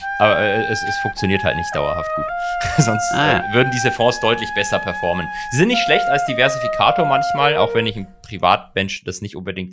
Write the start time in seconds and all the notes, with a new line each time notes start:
0.00 G5
1.16 G#5
1.72 D#5
2.28 F5
3.40 G5
3.97 G#5
5.70 F5
6.27 D#5
6.84 F5
7.37 A#4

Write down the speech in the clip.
aber äh, es, es funktioniert halt nicht dauerhaft gut. Sonst ah, ja. äh, würden diese Fonds deutlich besser performen. Sie sind nicht schlecht als Diversifikator manchmal, auch wenn ich im Privatmensch das nicht unbedingt